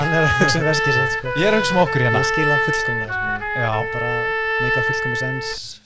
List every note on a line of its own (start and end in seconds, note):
0.01 0.60 G#4
0.60 1.21 A4
1.24 1.85 B4
1.85 3.07 A4
3.07 3.38 F#4
3.40 3.71 G#4
3.71 5.56 A4